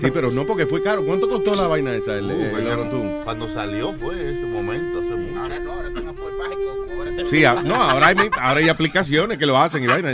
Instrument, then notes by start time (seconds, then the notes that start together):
viola
0.00 G4
2.53 D4
3.25 D#4
3.99 F4
6.16 G4
6.87 F4